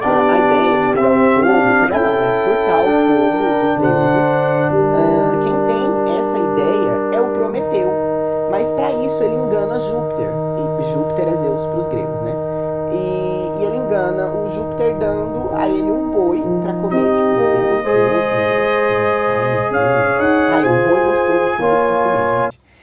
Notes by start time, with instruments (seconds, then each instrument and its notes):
0.00 tuba B3, trombone D4, horn G4, trumpet D5
0.95 tuba C4, trombone C4, trumpet E5
1.42 trombone D4, trumpet F5
1.89 tuba C#4, trombone E4, horn A4, trumpet G5
2.83 tuba D4, trombone D4
3.30 horn A#4
3.75 tuba D3, horn C5
3.82 trumpet F#5
4.71 tuba G3, horn A#4, trumpet G5
7.52 tuba D#3, trombone D#4
15.48 tuba D#4
16.44 tuba F3
16.90 tuba C4, horn G4, trumpet D#5
17.37 tuba A#3
17.83 tuba G#3, trombone G#4, horn C5
19.70 tuba C#4, horn C#5, trumpet F5
20.18 tuba D#4, trumpet F#5
20.62 tuba F4, horn C5, trumpet G#5
21.58 tuba A#3, trombone F4, horn C#5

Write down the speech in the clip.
a, a ideia de pegar o fogo, pegar não, né? Furtar o fogo dos deuses. Uh, quem tem essa ideia é o Prometeu. Mas para isso ele engana Júpiter. E Júpiter é Zeus para os gregos, né? E, e ele engana o Júpiter dando a ele um boi para comer, tipo, bem gostoso, com carne assim. Ai, um boi gostoso pro Júpiter comer, gente.